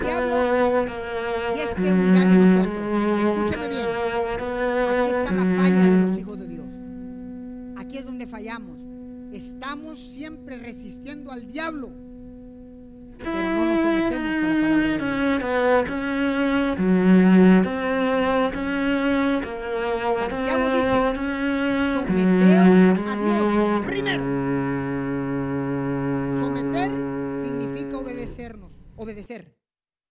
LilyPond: \new Staff \with { instrumentName = "cello" } { \time 4/4 \tempo 4 = 68 b4 ais4 fis4 gis4 | ais4 b4 fis4 b4~ | b1~ | b2. e'4 |
dis'4 cis'8 b8 cis'4 fis4 | c'4 cis'4 ais4 c'4 | cis'4 fis4 gis4 cis4~ | cis1 | }